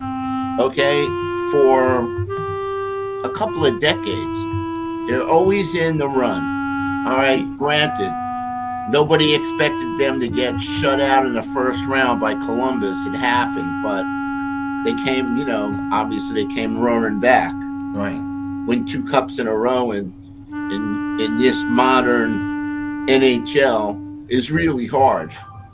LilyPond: \new Staff \with { instrumentName = "clarinet" } { \time 4/4 \tempo 4 = 79 c'4 f'2 g'4~ | g'8 f'8 e'2. | cis'2 b2 | e'4. d'16 cis'16 d'4 cis'4~ |
cis'1~ | cis'1~ | cis'2. d'4~ | d'1 | }